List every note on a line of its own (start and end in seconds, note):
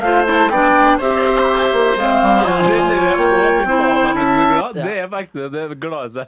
0.00 0.48 A3
0.00 0.25 F4
0.00 0.51 C5
0.00 0.25 F5
0.25 0.50 E4
0.25 0.50 A5
0.49 0.98 B3
0.49 1.00 D4
0.49 0.97 D5
0.49 0.98 G5
0.97 1.72 C4
0.97 1.97 G4
0.97 2.91 C5
0.97 1.97 E5
1.72 1.96 A#3
1.96 2.20 G#3
1.96 2.43 C4
1.96 2.43 F5
2.21 2.45 G3
2.43 3.17 F3
2.43 3.64 F4
2.43 3.16 G#5
2.95 3.67 C#5
3.17 3.64 A#3
3.17 4.14 G5
3.64 4.12 C4
3.64 4.61 E4
3.64 4.15 C5
4.13 4.61 C#4
4.13 4.61 E5
4.13 4.61 A5